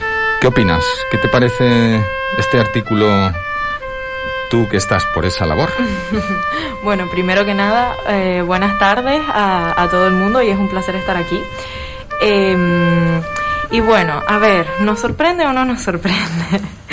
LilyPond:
\new Staff \with { instrumentName = "oboe" } { \time 4/4 \tempo 4 = 127 a'4 b'4 c''4 b'4 | c''2 e''4 d''4 | c''2 d''4 c''4~ | c''4 d''4 c''2~ |
c''2 d''4 dis''4 | d''2 c''2~ | c''4. d''8 c''2 | d''4 a'4 d''4 c''8 ais'8 | }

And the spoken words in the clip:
¿Qué opinas? ¿Qué te parece este artículo tú que estás por esa labor? bueno, primero que nada, eh, buenas tardes a, todo el mundo y es un placer estar aquí. Em, y bueno, a ver, ¿nos sorprende o no nos sorprende?